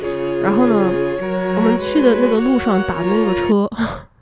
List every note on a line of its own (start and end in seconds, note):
0.00 1.18 C#3
0.00 1.18 F4
0.00 1.18 G#4
0.00 2.36 C#5
1.18 1.78 F#3
1.18 2.95 F#4
1.18 1.79 A#4
1.78 2.35 G#3
1.78 2.38 B4
2.35 3.52 A#3
2.35 3.52 C#5
2.35 2.95 F#5
2.96 3.52 F4
2.96 3.52 A#5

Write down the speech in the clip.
然后呢，我们去的那个路上打的那个车，